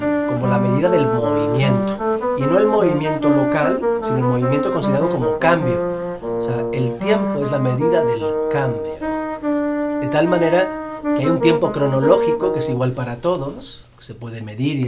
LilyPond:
\new Staff \with { instrumentName = "bassoon" } { \time 4/4 \tempo 4 = 150 d'4 g4 a4 d4 | g4 a8 b8 c'4 f8 dis'8 | d'4 c'8 ais8 a8 b8 c'4 | g8 f8 dis8 c8 f4. ais,8~ |
ais,4. g4 gis4 ais8~ | ais8 dis2 dis'4 d'8~ | d'4. dis'2 d'8 | c'8 ais8 gis4 ais4 dis4 | }